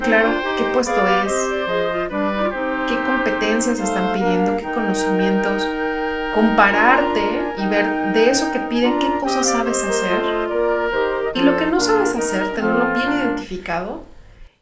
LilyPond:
<<
  \new Staff \with { instrumentName = "flute" } { \time 4/4 \tempo 4 = 143 g''2 f''4 dis''8 d''8 | dis''4 d''4 c''2~ | c''4 f''2 g''4~ | g''1 |
ais''4. gis''8 g''2~ | g''8. gis''16 ais''4 g''8 f''8 dis''4~ | dis''4 d''4 c''8. dis''16 c''4 | ais'2 a'4 ais'4 | }
  \new Staff \with { instrumentName = "oboe" } { \time 4/4 c''2 d''4 c''4~ | c''4 b'4 g'2~ | g'4 c''4 ais'2~ | ais'1~ |
ais'1~ | ais'2 dis''8 d''8 c''4~ | c''4 ais'2 a'4 | f'4 ais'4 f'2 | }
  \new Staff \with { instrumentName = "clarinet" } { \time 4/4 dis'8 f'8 g'4 gis'8 g'4. | gis'8 f'8 d'8 dis'16 f'16 dis'2~ | dis'2 d'4 dis'4~ | dis'1 |
f'2 dis'2~ | dis'4 f'4 g'2 | f'2 g'4 f'8 dis'8 | d'4 dis'8. d'16 c'4 d'4 | }
  \new Staff \with { instrumentName = "bassoon" } { \time 4/4 c'8 d'8 dis'4 b4 c'4 | f4 g4 c'2~ | c'4 a4 ais4 dis4~ | dis2. dis'4 |
d'2 dis'2~ | dis'4 d'4 c'4. ais8 | a4 ais4 dis4 f4 | ais,4 dis4 f4 ais,4 | }
>>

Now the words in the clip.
claro qué puesto es, qué competencias están pidiendo, qué conocimientos, compararte y ver de eso que piden qué cosas sabes hacer y lo que no sabes hacer, tenerlo bien identificado